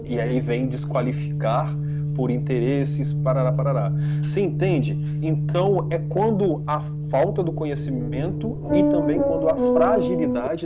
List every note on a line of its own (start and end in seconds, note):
0.00 8.68 D3
8.68 9.12 D4
9.16 9.56 C#4
9.56 10.43 B3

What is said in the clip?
E aí vem desqualificar por interesses, parará, parará. Você entende? Então, é quando a falta do conhecimento e também quando a fragilidade